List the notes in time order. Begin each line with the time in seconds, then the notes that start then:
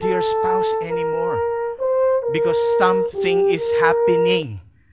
0.00 A4
0.88 A#4
1.79 C5
2.22 A#4
3.13 G4
3.57 A#4